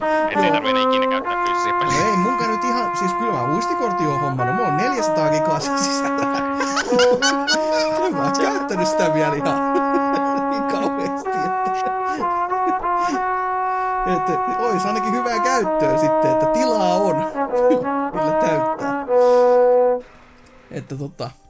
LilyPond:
\new Staff \with { instrumentName = "trombone" } { \time 4/4 \tempo 4 = 96 dis'8 d'8 c'4 f'2~ | f'2. fis'4 | dis'4 cis'2 b8 cis'8 | dis'4 cis'4 dis'4 cis'4~ |
cis'2 fis'4. f'8 | fis'8 f'8 fis'2.~ | fis'8 f'8 dis'2~ dis'8. cis'16 | b8 cis'8 dis'4 cis'8 b4. | }